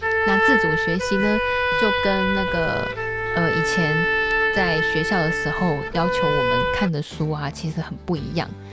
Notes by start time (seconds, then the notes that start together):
0.01 A4
0.99 B4
2.95 A4
5.93 B4